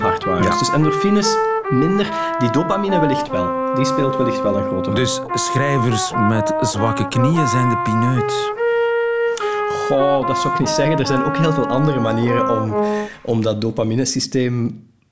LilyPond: \new Staff \with { instrumentName = "trombone" } { \time 4/4 \tempo 4 = 147 a'8 g'8 f'4 g'4 a'4 | g'4 e'2 d'4 | c'1~ | c'4 f'4. fis'8 f'8 dis'8~ |
dis'8 cis'4 c'8 f'2 | gis'4 ais'2 gis'4~ | gis'8 fis'8 f'4 dis'4 cis'4~ | cis'2 c'4 gis4 | }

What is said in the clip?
hard waar is. Ja. Dus endorfines minder, die dopamine wellicht wel. Die speelt wellicht wel een grote rol. Dus schrijvers met zwakke knieën zijn de pineut. Goh, dat zou ik niet zeggen. Er zijn ook heel veel andere manieren om, om dat dopaminesysteem